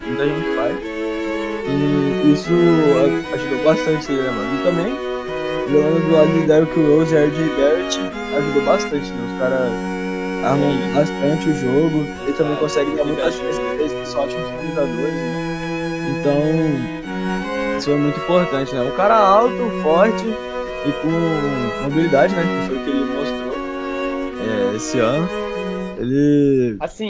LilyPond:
<<
  \new Staff \with { instrumentName = "violin" } { \time 4/4 \tempo 4 = 74 gis'4 cis''4 dis''4 e''8. fis''16~ | fis''4 e''4 dis''4 cis''4 | b'4 dis''4 f''4 fis''4~ | fis''1 |
dis''8 cis''8 dis''4 gis''2~ | gis''4 fis''4 e''4 dis''4 | cis''4 dis''4 e''4 fis''8 e''8 | dis''4 cis''4 dis''2 | }
  \new Staff \with { instrumentName = "violin" } { \time 4/4 e'4 a'2 gis'4 | b'4 fis'4. b'8 ais'4 | fis'2 gis'4 ais'4~ | ais'2. cis''4 |
b'1~ | b'4 ais'8 c''8 cis''4 b'4~ | b'8 ais'8 b'2 ais'4 | fis'2. b'4 | }
  \new Staff \with { instrumentName = "viola" } { \time 4/4 cis'4 e'4 fis'4 b8 e'8 | dis'4 cis'4 fis'4. e'8 | dis'4. cis'8 b4 cis'4~ | cis'2. fis'4~ |
fis'2 e'2 | dis'4 cis'4 fis'2~ | fis'2 gis'4 cis'4 | b4 cis'4 b8 dis'8 gis'4 | }
  \new Staff \with { instrumentName = "cello" } { \time 4/4 cis'8 b8 a8 gis8 fis4 e4 | b4 ais4 b8 dis8 fis4 | b,4 b8 ais8 gis4 fis4~ | fis2. ais4 |
b4 b,4 e2~ | e4 fis8 gis8 ais4 b4 | fis4 b8 ais8 gis4 fis4 | b4 ais4 b8 ais8 gis8 fis8 | }
>>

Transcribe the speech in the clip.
muita gente faz. E isso ajudou bastante ele, né, mano? E também jogando do lado de Derrick Rose e RJ Barrett ajudou bastante, né? Os caras armam é, ele... bastante o jogo. Exato, ele também consegue dar muitas assistências que são ótimos finalizadores, né? Então, isso foi muito importante, né? Um cara alto, forte e com mobilidade, né? Que foi o que ele mostrou é, esse ano. Ele assim,